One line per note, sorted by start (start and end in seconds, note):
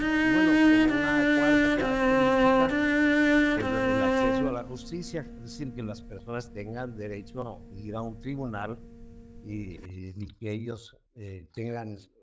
0.00 0.89 D#4
0.89 1.78 D4
1.80 2.69 C4
2.69 3.59 D4
3.60 4.49 C4
4.49 9.85 A#3